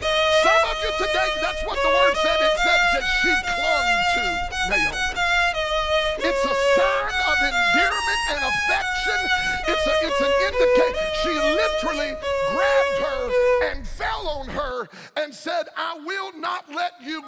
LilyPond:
\new Staff \with { instrumentName = "violin" } { \time 4/4 \tempo 4 = 140 dis''4 e''8 dis''2~ dis''8 | cis''4 dis''4 f''4 fis''4 | f''2~ f''8 fis''8 gis''8 fis''8 | f''4 dis''4. cis''4.~ |
cis''8 fis''4 f''4 ais''4 gis''8~ | gis''8 fis''2 dis''4 cis''8~ | cis''8 b'4 dis''2~ dis''8~ | dis''8 cis''2~ cis''8 b'4 | }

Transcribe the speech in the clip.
Some of you today, that's what the word said. It said that she clung to Naomi. It's a sign of endearment and affection. It's, a, it's an indication. She literally grabbed her and fell on her and said, I will not let you